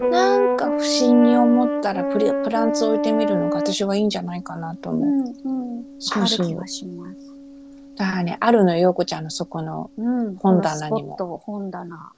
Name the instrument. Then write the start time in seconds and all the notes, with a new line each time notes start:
horn
0.00 B3
0.62 D4
1.91 C#4
2.53 D4
3.78 C#4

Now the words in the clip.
なんか不審に思ったらプリプランツ置いてみるのが私はいいんじゃないかなと思う。うんうん。そうそう気がします。だからねあるのよ陽子ちゃんのそこのうん。本棚にもこのスポット本棚。